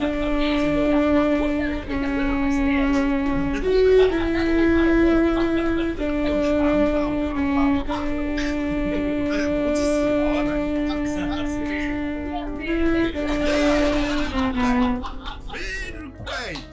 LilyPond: \new Staff \with { instrumentName = "viola" } { \time 4/4 \tempo 4 = 128 d'1 | cis'2.~ cis'8. fis'16~ | fis'8. e'2.~ e'16~ | e'8. d'2. cis'16~ |
cis'8. d'2.~ d'16~ | d'1~ | d'2. e'4 | d'2~ d'8 c'8 b4 | }